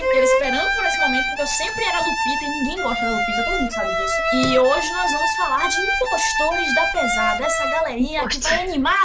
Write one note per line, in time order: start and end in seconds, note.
0.00 0.43 C5
0.43 1.36 G5
1.36 2.75 A5
2.76 3.69 F5
3.72 4.63 E5
4.63 5.56 A5
5.56 6.03 G5
6.05 6.51 A5
6.51 6.94 G5
6.94 7.41 F5
7.42 7.88 E5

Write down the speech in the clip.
inteira esperando por esse momento, porque eu sempre era Lupita e ninguém gosta da Lupita, todo mundo sabe disso. E hoje nós vamos falar de impostores da pesada, essa galerinha que vai animar